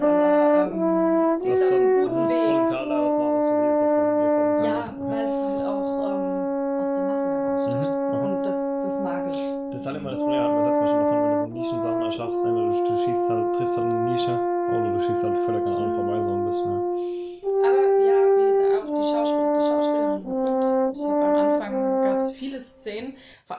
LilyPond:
\new Staff \with { instrumentName = "horn" } { \time 4/4 \tempo 4 = 86 d'4 e'4 fis'4 e'4 | d'2. cis'4~ | cis'1~ | cis'2~ cis'8 d'4.~ |
d'8 e'4 f'2~ f'8~ | f'1~ | f'4 g'2 d'4~ | d'4 c'4 d'4 c'4 | }